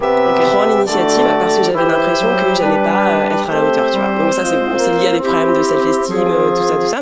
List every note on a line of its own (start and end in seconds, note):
0.00 0.85 C3
0.00 0.86 B3
0.00 0.85 G4
0.00 0.85 E5
0.85 1.72 D3
0.85 1.73 A3
0.85 1.73 F#4
0.85 1.72 D5
1.72 2.15 E3
1.72 2.60 E4
1.72 4.34 G4
1.72 2.59 C5
2.20 2.60 F#3
2.59 3.47 G3
2.59 3.48 D4
2.59 3.46 B4
3.47 3.91 A3
3.47 6.93 C4
3.47 5.21 C5
3.93 4.34 G3
4.34 4.77 G#3
4.34 5.21 F4
4.77 5.20 A#3
5.20 6.07 C4
5.20 6.08 E4
5.20 6.09 G4
6.07 6.93 F3
6.07 6.93 F4
6.07 6.93 G#4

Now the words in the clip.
ok prendre l'initiative parce que j'avais l'impression que j'allais pas euh, être à la hauteur, tu vois. Donc ça c'est bon, c'est lié à des problèmes de self-esteem, euh, tout ça, tout ça.